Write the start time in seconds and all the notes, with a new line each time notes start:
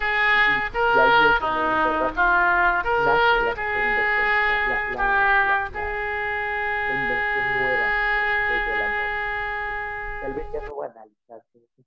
0.00 G#4
0.74 A#4
1.40 D#4
2.16 F4
2.83 A#4
3.56 G#4
4.97 G4
5.74 G#4